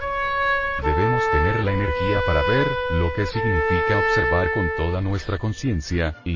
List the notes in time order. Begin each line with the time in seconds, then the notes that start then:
0.00 C#5
0.82 A4
1.65 B4
3.33 A4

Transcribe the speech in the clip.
Debemos tener la energía para ver, lo que significa observar con toda nuestra conciencia, y